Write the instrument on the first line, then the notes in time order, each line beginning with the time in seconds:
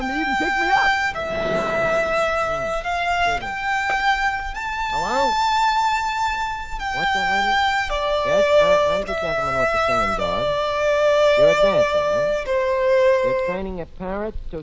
violin
0.00 G5
1.14 E5
2.83 F5
3.41 G5
4.54 A5
6.79 G5
7.89 D5
9.07 E5
10.18 D5
12.45 C5